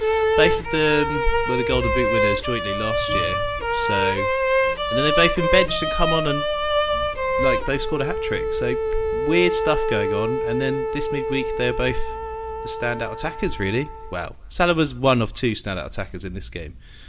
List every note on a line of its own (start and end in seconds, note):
0.00 0.59 A4
0.64 1.80 A#4
1.80 2.39 C5
2.42 3.60 D5
3.60 4.16 A#4
4.16 4.75 C5
4.77 5.36 D5
5.37 5.67 C5
5.68 6.26 D#5
6.26 7.15 D5
7.16 7.60 C5
7.60 7.70 A#4
7.70 14.24 A4